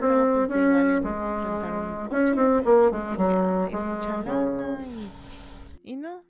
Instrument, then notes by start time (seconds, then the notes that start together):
bassoon
0.00 C4
0.48 C#4
1.03 G#3
2.10 C#4
2.35 C4
2.65 A#3
2.91 G#3
3.17 F#3
3.71 G#3
4.24 C#3